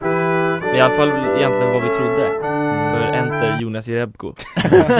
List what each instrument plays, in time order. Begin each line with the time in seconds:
0.01 tuba E3, trombone E4, horn G4, trumpet B4
0.60 tuba F#3, trombone D4, horn A4, trumpet D5
1.22 tuba G3, horn B4, trumpet E5
1.77 tuba A3, trombone C#4, horn A4
2.40 tuba D3, trombone D4, trumpet F#5
3.28 trombone E4, trumpet G5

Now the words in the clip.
I alla fall egentligen vad vi trodde. Mm. För enter Jonas Jerebko.